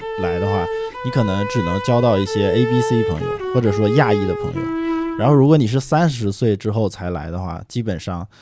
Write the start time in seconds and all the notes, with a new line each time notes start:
0.00 A4
0.93 B4
2.25 A4
3.19 G#4
3.39 F#4
3.65 G#4
4.54 E4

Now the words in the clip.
来的话，你可能只能交到一些 A、B、C 朋友，或者说亚裔的朋友。然后，如果你是三十岁之后才来的话，基本上，